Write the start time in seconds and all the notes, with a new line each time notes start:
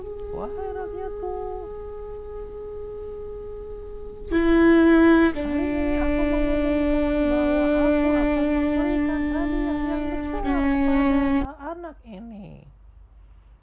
0.00 G#4
4.31 E4
5.34 D4
10.43 C#4